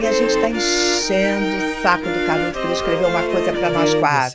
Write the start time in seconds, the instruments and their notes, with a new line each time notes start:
0.00 cello C4, viola D#4, violin A4 C5
0.49 cello D4, viola F4, violin A#4 F5
1.00 cello D#4, viola D#4, violin G5
2.02 cello D4, viola F4, violin F5
2.52 cello C4, viola G4, violin C5 D#5
2.80 cello A#3
3.03 cello A3, viola F4, violin F5
3.29 violin D#5
3.54 cello A#3, violin A#4 D5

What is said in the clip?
e a gente está enchendo o saco do Caruso para ele escrever uma coisa para nós quatro.